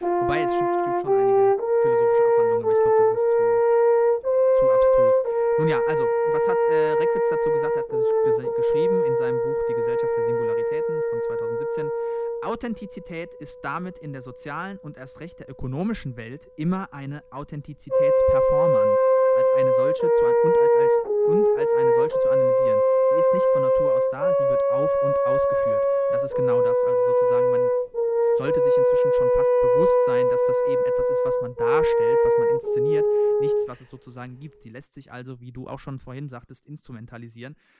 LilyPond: \new Staff \with { instrumentName = "horn" } { \time 4/4 \tempo 4 = 57 f'4 g'8 ais'4 a'8 ais'4 | c''4 ais'2~ ais'8 a'8 | ais'1 | b'1~ |
b'4 c''2 ais'4 | gis'8 ais'8 c''2 cis''4~ | cis''4 b'4. ais'8 b'4~ | b'2 ais'4 gis'4 | }